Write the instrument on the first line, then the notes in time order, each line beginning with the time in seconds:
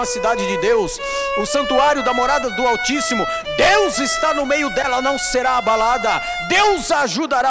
violin
0.00 B4
0.98 C#5
1.46 D5
1.96 E5
2.47 F#5
2.94 E5
3.44 D5
3.93 E5
4.44 F#5
5.41 F5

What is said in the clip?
a cidade de Deus, o santuário da morada do Altíssimo, Deus está no meio dela, não será abalada, Deus ajudará